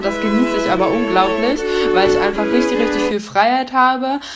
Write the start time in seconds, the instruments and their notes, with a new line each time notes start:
0.00 cello G#3, viola E4, violin B4 E5
0.77 cello A3, violin A4 C#5
1.55 cello D4, viola F#4, violin F#4 A4
2.32 cello C#4, viola E4, violin G#4 B4
2.72 cello B3, viola D4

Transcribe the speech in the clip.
Das genieße ich aber unglaublich, weil ich einfach richtig, richtig viel Freiheit habe.